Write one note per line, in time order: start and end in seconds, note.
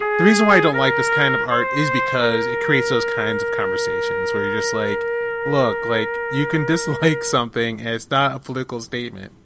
0.00 0.73 G#4
0.73 1.47 A#4
1.50 2.20 C5
2.20 7.39 A#4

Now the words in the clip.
The reason why I don't like this kind of art is because it creates those kinds of conversations where you're just like, look, like you can dislike something and it's not a political statement.